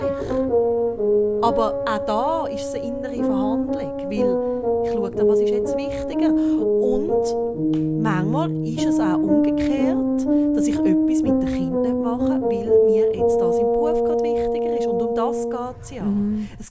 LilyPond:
\new Staff \with { instrumentName = "tuba" } { \time 4/4 \tempo 4 = 123 cis'8 c'8 ais4 gis4 cis'4~ | cis'2~ cis'8 c'4 cis'8~ | cis'8 b4 ais4 gis4 cis'8~ | cis'8 dis'4 gis4 ais4 dis8~ |
dis2 dis'4 d'4 | c'4 d'4 dis'4 c'4 | b4 c'8 ais8 a4 ais4~ | ais1 | }